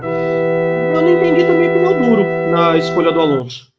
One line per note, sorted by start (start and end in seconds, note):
0.00 3.40 E3
0.00 3.40 B3
0.00 3.40 G4
0.00 3.40 E5